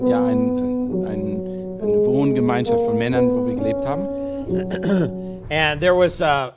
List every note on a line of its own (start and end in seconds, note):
0.00 0.90 B3
0.91 1.80 F#3
1.80 2.66 G#3
2.66 3.11 A#3
3.12 3.57 B3
3.57 4.47 C#4
4.49 5.39 F#3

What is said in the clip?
ja, ein, ein, eine Wohngemeinschaft von Männern, wo wir gelebt haben. And there was a,